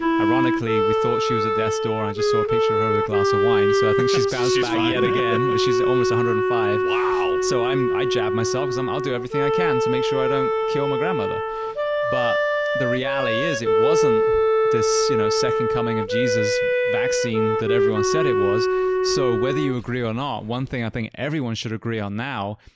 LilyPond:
\new Staff \with { instrumentName = "clarinet" } { \time 4/4 \tempo 4 = 97 e'4 a'2~ a'8 gis'8 | a'4 g'2 fis'8 e'8 | fis'1~ | fis'2. a'4~ |
a'2. d''4~ | d''4 cis''4 a'2~ | a'2 b'2 | a'8 g'8 fis'2. | }